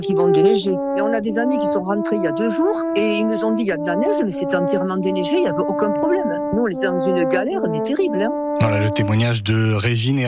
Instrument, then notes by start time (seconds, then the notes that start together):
horn
0.00 G4
0.61 C#4
1.26 D4
1.84 E4
3.69 D4
4.27 C#4
4.90 D4
6.70 C4
7.48 A3
7.95 D4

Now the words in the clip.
qu'ils vont déneiger. Et on a des amis qui sont rentrés il y a deux jours et ils nous ont dit il y a de la neige, mais c'était entièrement déneigé. Il n'y avait aucun problème. Nous, on était dans une galère, mais terrible. Hein. Voilà le témoignage de Régine et